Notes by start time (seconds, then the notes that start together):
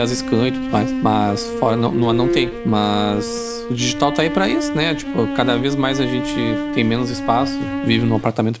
0.00 C4
1.26 A#3
1.91 F3
2.51 A#3
3.78 D4
5.03 C#4
5.68 D4
6.95 C#4